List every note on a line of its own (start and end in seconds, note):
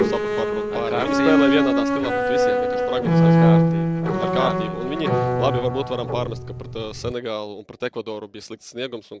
0.00 1.02 G#3
1.02 2.04 C#4
2.05 3.05 B3
3.05 4.07 E3
4.09 5.08 F#3
5.08 6.10 B2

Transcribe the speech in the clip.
pārbraukt Ar pāri. Viņi spēlē vienādā stilā pret visiem, vienkārši Ar pragmatiskais futbols kārtību. ar kārtību. Un jā. viņi labi varbūt varam pārmest, ka pret uh, Senegālu un pret Ekvadoru bija slikts sniegums un